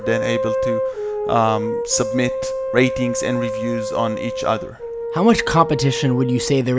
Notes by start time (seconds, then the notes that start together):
0.00 C5
0.93 G#4
1.44 A#4
1.90 C5
4.79 A#4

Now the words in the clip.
then able to um, submit ratings and reviews on each other. How much competition would you say there